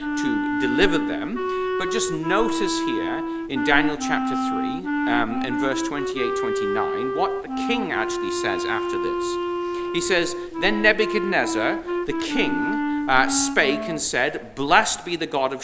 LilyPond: \new Staff \with { instrumentName = "clarinet" } { \time 4/4 \tempo 4 = 137 d'2. fis'4~ | fis'4 e'2. | d'4 c'2 d'4 | c'8 d'8 e'8 fis'8 g'2~ |
g'4 c'4 f'2~ | f'1 | e'4 f'4 e'4 f'8 e'8 | d'2 cis'4 a4 | }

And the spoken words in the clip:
to deliver them. But just notice here in Daniel chapter 3, um, in verse 28 29, what the king actually says after this. He says, Then Nebuchadnezzar, the king, uh, spake and said, Blessed be the God of